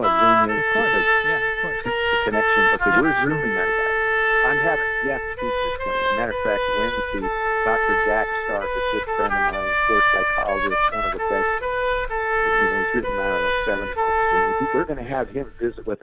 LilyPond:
\new Staff \with { instrumentName = "oboe" } { \time 4/4 \tempo 4 = 129 e'4 a'2. | ais'4 a'4 f'8 g'8 a'4~ | a'2.~ a'8 b'8~ | b'8 c''4 b'2 a'8~ |
a'2~ a'8 b'4 a'8 | g'8 d''2 cis''8 d''8 e''8 | a'4 b'4 a'2 | b'2 a'2 | }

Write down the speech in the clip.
what Zoom is? Of course. Yeah, of course. the connection. Okay, Yep. we're zooming our guys. I'm having guest speakers coming in. Matter of fact, Wednesday, Dr. Jack Stark, a good friend of mine, sports psychologist, one of the best. And you know, he's written I don't know seven books, and he, we're going to have him visit with